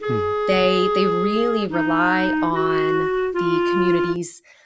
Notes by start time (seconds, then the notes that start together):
0.00 G#4
1.69 D#4
2.52 F#4
3.33 F4